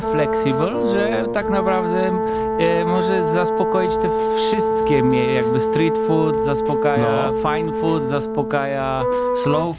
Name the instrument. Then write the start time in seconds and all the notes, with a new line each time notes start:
bassoon
0.00 A3
0.69 A#2
1.39 A3
8.97 B3